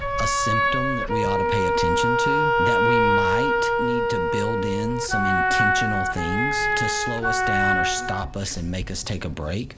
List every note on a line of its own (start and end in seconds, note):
0.00 1.07 C#5
1.08 5.08 A#4
5.08 6.15 F#4
6.16 7.21 G#4
7.21 8.28 F#4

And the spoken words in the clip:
a symptom that we ought to pay attention to, that we might need to build in some intentional things to slow us down or stop us and make us take a break.